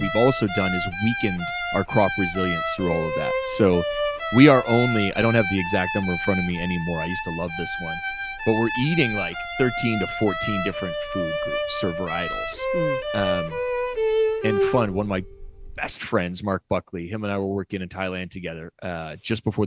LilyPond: \new Staff \with { instrumentName = "violin" } { \time 4/4 \tempo 4 = 129 e''4 f''4 g''4 f''4 | g''4 e''4 c''2 | d''4 e''4 f''4 g''4 | a''4 g''4 a''2 |
g''2 a''4 g''4 | f''2 e''4 d''4~ | d''2 e''4 c''4 | d''4 b'4 a'4 g'4 | }